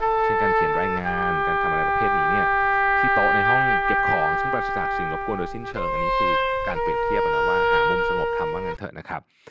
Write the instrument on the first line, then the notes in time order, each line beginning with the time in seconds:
oboe
0.00 A4
1.03 G4
5.75 C5
6.75 A#4